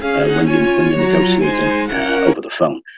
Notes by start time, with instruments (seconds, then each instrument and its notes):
0.00 cello C#4, viola C#4, violin G#4 F5
0.24 viola D#4, violin F#5
0.46 viola F4, violin C#5 G#5
0.95 cello F#3, viola F#4, violin A#5
1.18 viola F4
1.40 cello G#3, viola D#4, violin C5 G#5
1.86 viola C#4, violin A#4 F#5
1.92 cello A#3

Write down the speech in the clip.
uh, when you when you're negotiating uh, over the phone.